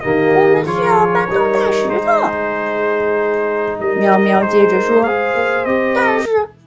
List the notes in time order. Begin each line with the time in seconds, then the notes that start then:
0.00 D#3 A#3 G4 D#5
0.64 F3 F4 G#4 C#5
1.28 G3 D#4 A#4
1.89 G#3 G#4 C5
3.79 G3 A#4 D#5
4.41 G#3 G#4 C5
4.72 A#4
5.03 G#4 C5 F5
5.34 A#3
5.64 C4 G4 D#5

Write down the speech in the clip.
我们需要搬动大石头。喵喵接着说：“但是